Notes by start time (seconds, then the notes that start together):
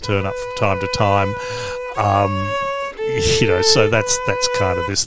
0.02 B4
1.94 C#5
2.97 A4
3.92 B4